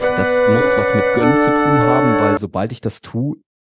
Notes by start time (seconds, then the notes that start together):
0.00 B3 B4 D5 F#5
0.60 C#4
1.18 D4 A4
1.79 C#5